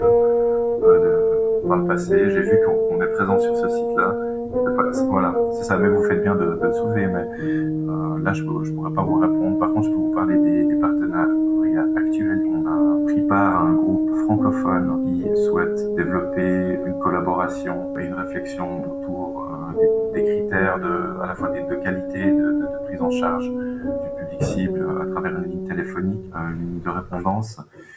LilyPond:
\new Staff \with { instrumentName = "tuba" } { \time 4/4 \tempo 4 = 73 ais4 a4 f8 g8 a4 | ais4. b8 c'8 ais8 gis4 | ais4 dis2 dis'4~ | dis'8 d'4 dis'2 d'8~ |
d'8 dis'4 c'4 gis4 cis'8~ | cis'1 | a8 gis8 fis4 cis'4 d'8 cis'8 | b4 cis'4 fis2 | }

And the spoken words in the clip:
eux euh, par le passé. J'ai vu qu'on est présent sur ce site-là. Voilà, c'est ça. Mais vous faites bien de, de soulever. Mais euh, là, je ne pourrais pas vous répondre. Par contre, je peux vous parler des, des partenariats actuels. On a pris part à un groupe francophone qui souhaite développer une collaboration et une réflexion autour euh, des, des, critères de, à la fois de, de qualité, de, de, prise en charge du public cible à travers une ligne téléphonique, euh, une ligne de répondance,